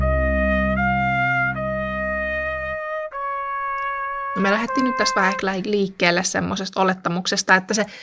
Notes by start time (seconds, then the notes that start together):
0.00 D#5
0.76 F5
1.54 D#5
3.11 C#5
4.66 C5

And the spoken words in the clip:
me lähdettiin nyt tästä vähän liikkeelle semmoisesta olettamuksesta, että se